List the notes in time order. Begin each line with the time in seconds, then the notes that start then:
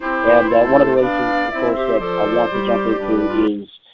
0.00 C4 E4 G4 C5
0.23 B3
0.50 A3 A4
0.96 B3 D4 D5 F5
1.50 C4 E4 E5
1.75 G4 C5
1.99 F3 A4 D5
2.51 G3 G4
2.96 G2 B4
3.26 F4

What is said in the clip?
And uh, one of the races, of course, that I want to jump into is